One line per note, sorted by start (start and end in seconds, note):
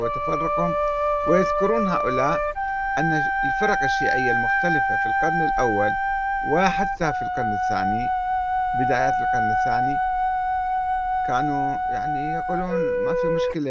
0.00 2.54 D5
2.54 6.98 G5
6.98 12.68 F#5
12.68 13.52 B4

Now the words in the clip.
وتفرقهم ويذكرون هؤلاء أن الفرق الشيعية المختلفة في القرن الأول وحتى في القرن الثاني بدايات القرن الثاني كانوا يعني يقولون ما في مشكلة